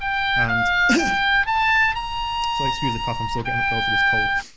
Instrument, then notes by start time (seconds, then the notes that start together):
oboe
0.00 G5
0.47 F5
0.98 G5
1.46 A5
1.95 A#5
3.44 G5